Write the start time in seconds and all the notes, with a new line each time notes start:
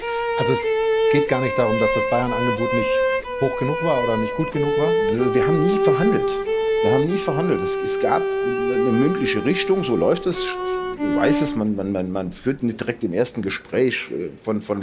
0.00 A#4
0.63 A4
1.27 C5
2.26 B4
2.57 C5
3.23 B4
4.53 A4
5.17 G4
6.45 A4
7.08 G4
10.33 F#4
10.96 D4